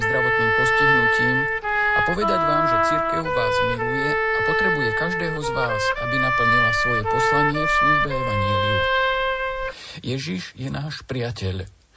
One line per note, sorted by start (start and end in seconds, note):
0.00 1.61 A4
1.62 2.16 G#4
2.19 3.23 E4
3.23 3.77 B4
3.77 5.39 A4
5.42 5.68 A#4
5.68 5.95 C5
5.95 7.03 D5
7.04 7.53 A4
7.53 8.07 D5
8.09 9.71 C5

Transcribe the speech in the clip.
zdravotným postihnutím a povedať vám, že církev vás miluje a potrebuje každého z vás, aby naplnila svoje poslanie v službe Evanieliu. Ježiš je náš priateľ.